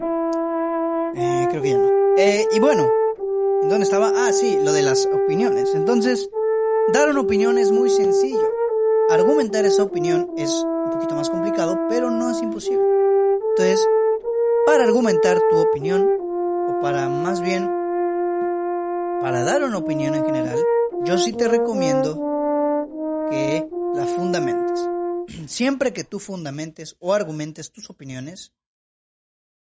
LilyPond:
\new Staff \with { instrumentName = "horn" } { \time 4/4 \tempo 4 = 76 e'4. f'8 g'4 a'4 | g'1 | a'4 g'4. a'16 ais'16 a'4 | g'8 f'8 e'2. |
g'4 a'4 ais'4 a'4 | g'8 f'2.~ f'8~ | f'4 dis'4 ais'8 f'8 ais8 c'8 | d'4 dis'4 f'2 | }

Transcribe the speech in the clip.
Eh, creo que ya no. Eh, y bueno, ¿en dónde estaba? Ah, sí, lo de las opiniones. Entonces, dar una opinión es muy sencillo. Argumentar esa opinión es un poquito más complicado, pero no es imposible. Entonces, para argumentar tu opinión, o para más bien, para dar una opinión en general, yo sí te recomiendo que la fundamentes. Siempre que tú fundamentes o argumentes tus opiniones,